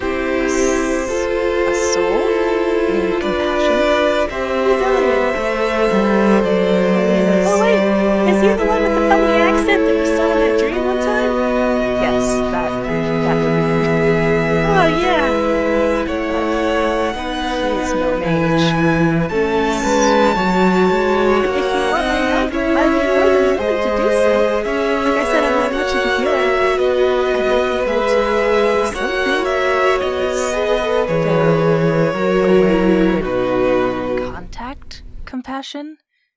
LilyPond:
<<
  \new Staff \with { instrumentName = "violin" } { \time 4/4 \tempo 4 = 56 c''2. d''4 | e''2 d''2 | e''4 cis''4 dis''2 | e''2. fis''4~ |
fis''4 gis''4 a''2 | fis''4 e''4 dis''4 e''4 | fis''8 e''8 dis''4 e''4 fis''8 e''8 | dis''4 cis''2 b'4 | }
  \new Staff \with { instrumentName = "violin" } { \time 4/4 g'4 a'2 b'4 | c''1 | b'4 a'4 fis'2 | gis'2 b'4 cis''4 |
b'2 a'8 b'8 cis''4~ | cis''8 dis''8 cis''4 c''4 cis''4~ | cis''4 b'2 cis''4~ | cis''8 b'4. ais'4 fis'4 | }
  \new Staff \with { instrumentName = "viola" } { \time 4/4 e'4 f'2. | g'4 a'2 g'4 | e'2 b2~ | b2 e'2 |
dis'4 e'4 cis'4 fis'4~ | fis'8 dis'8 e'8 fis'8 gis'2 | fis'2 gis'4 fis'4~ | fis'8 gis'16 a'16 gis'4 fis'8 e'8 dis'4 | }
  \new Staff \with { instrumentName = "cello" } { \time 4/4 c'4 f'4 e'4 d'4 | c'8 b8 a8 g8 fis4 g4 | gis4 a4 b4 b,4 | e2 gis4 a4 |
b4 e4 a8 gis8 fis8 gis8 | ais8 c'8 cis'4 gis4 cis'8 b8 | ais4 b4 gis4 ais4 | b4 e4 fis4 b,4 | }
>>